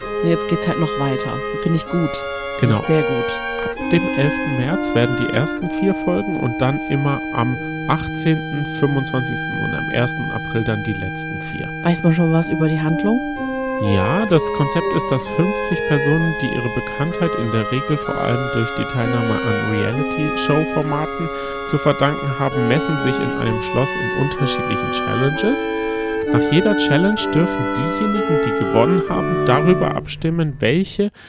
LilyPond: <<
  \new Staff \with { instrumentName = "oboe" } { \time 4/4 \tempo 4 = 64 dis''2 f''4 g''4 | gis''4 f''4 g''2~ | g''1~ | g''2~ g''8. gis''8 ais''8.~ |
ais''16 gis''2 dis''4 f''8.~ | f''16 fis''4 gis''4 f''4.~ f''16 | fis''4 a''4 g''2 | fis''4 e''2 d''4 | }
  \new Staff \with { instrumentName = "viola" } { \time 4/4 c''2 cis''2 | c''4 ais'2.~ | ais'1~ | ais'2~ ais'16 c''4 cis''8.~ |
cis''16 c''8 ais'8 c''2 cis''8.~ | cis''4~ cis''16 dis''4 cis''4.~ cis''16~ | cis''2 d''4 a'4~ | a'4 b'4 a'8 g'8 fis'4 | }
  \new Staff \with { instrumentName = "clarinet" } { \time 4/4 gis'2. ais'4 | dis'4 f'4 dis'2~ | dis'1~ | dis'1~ |
dis'2~ dis'16 gis'4.~ gis'16~ | gis'16 ais'4 gis'2~ gis'8. | cis'4 fis'2 e'4 | d'2 cis'4 a4 | }
  \new Staff \with { instrumentName = "tuba" } { \time 4/4 gis2 cis'4 ais4 | c'4 d'4 dis'2 | dis1~ | dis4~ dis16 dis'8 d'8 c'8 ais8 gis8 g16~ |
g16 gis2. cis'8.~ | cis'16 c'8 ais8 c'4 cis'4.~ cis'16 | a8 gis8 fis4 b4 cis'4 | d'4 g4 a4 d4 | }
>>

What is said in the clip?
und jetzt geht's halt noch weiter. Finde ich gut. Finde Genau. Ich sehr gut. Ab dem 11. März werden die ersten vier Folgen und dann immer am 18., 25. und am 1. April dann die letzten vier. Weiß man schon was über die Handlung? Ja, das Konzept ist, dass 50 Personen, die ihre Bekanntheit in der Regel vor allem durch die Teilnahme an Reality-Show-Formaten zu verdanken haben, messen sich in einem Schloss in unterschiedlichen Challenges. Nach jeder Challenge dürfen diejenigen, die gewonnen haben, darüber abstimmen, welche